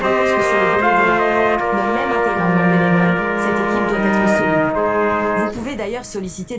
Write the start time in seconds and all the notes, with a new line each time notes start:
0.00 C4 G4 C5 D#5
0.39 A#3
0.80 A3 F4 F5
1.18 D#5
1.59 A#3 A#4 D5
2.37 F3
3.18 G#3
3.92 G3 D#4 D#5
4.38 D#3
4.74 G#3 G#4 C5